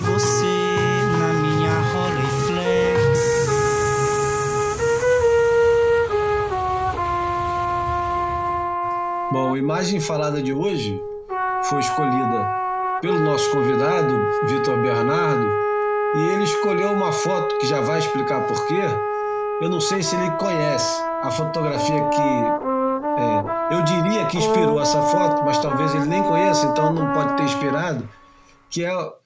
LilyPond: \new Staff \with { instrumentName = "trombone" } { \time 4/4 \tempo 4 = 69 gis'2. ais'4 | gis'4. ais'16 b'16 ais'4 gis'8 fis'8 | f'2. gis'4~ | gis'4 fis'2 gis'4~ |
gis'1~ | gis'2. e'4~ | e'4 d'4 c'8 d'8 e'4 | a8 d'4 cis'8 d'4 cis'4 | }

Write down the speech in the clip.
você na minha Rolleiflex. Bom, a imagem falada de hoje foi escolhida pelo nosso convidado, Vitor Bernardo, e ele escolheu uma foto que já vai explicar por quê. Eu não sei se ele conhece a fotografia que é, eu diria que inspirou essa foto, mas talvez ele nem conheça, então não pode ter inspirado, que é